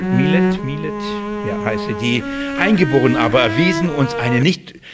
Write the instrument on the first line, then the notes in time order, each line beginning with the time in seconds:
cello
0.00 F#3
0.55 G#3
2.19 C#4
2.77 D#4
3.33 E4
3.85 A#3